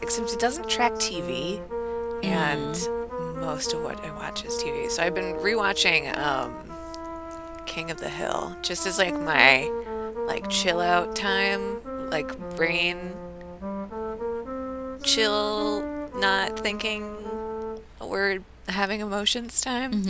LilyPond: \new Staff \with { instrumentName = "bassoon" } { \time 4/4 \tempo 4 = 108 ais4 a4 f4 ais4 | a4 ais8 b8 c'8 ais8 gis4 | ais4 dis2 dis'4 | e'2~ e'16 f'4. e'16~ |
e'16 d'8 c'8 ais8 a8 ais8 g8 a8.~ | a16 ais4 c'4 f4.~ f16~ | f8 g8 a8 ais8 c'4 cis'4 | d'4 b8 a8 gis4 a4 | }